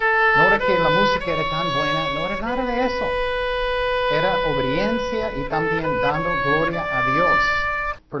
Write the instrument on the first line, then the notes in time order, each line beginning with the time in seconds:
oboe
0.00 A4
0.59 B4
1.19 C#5
2.46 B4
5.50 A4
5.82 B4
6.13 C#5
6.71 D5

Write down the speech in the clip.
No era que la música era tan buena, no era nada de eso. Era obediencia y también dando gloria a Dios por